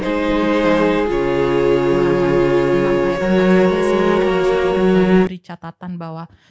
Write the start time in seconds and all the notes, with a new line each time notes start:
0.00 G#3 D#4 G#4 C5
1.06 C#3 F4 C#5
3.17 F#3 F#4 A#4
3.69 G#3
4.22 A#3
4.75 F#3